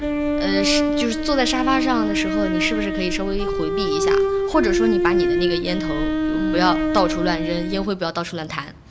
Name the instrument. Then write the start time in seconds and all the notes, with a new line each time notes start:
viola
0.00 D4
1.08 D#4
3.38 G4
4.53 F4
5.64 D#4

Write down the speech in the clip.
呃，是就是坐在沙发上的时候，你是不是可以稍微回避一下？或者说你把你的那个烟头就不要到处乱扔，烟灰不要到处乱弹，